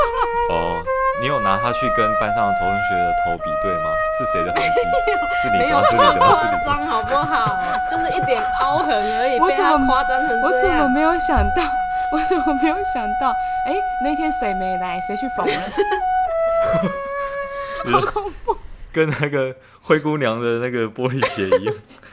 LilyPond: \new Staff \with { instrumentName = "flute" } { \time 4/4 \tempo 4 = 107 ais'4. c''8 cis''4 dis''4 | f''2 dis''2 | f''1 | fis''1~ |
fis''1~ | fis''1~ | fis''1 | gis''8 fis''8 e''4 cis''2 | }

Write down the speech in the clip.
哦。你有拿它去跟班上的同学的头比对吗？是谁的痕迹？没有，没有这么夸张，好不好？就是一点凹痕而已， 被他夸张成这样。我怎么没有想到？我怎么没有想到？哎、欸，那天谁没来？谁去缝了？好恐怖！跟那个灰姑娘的那个玻璃鞋一样。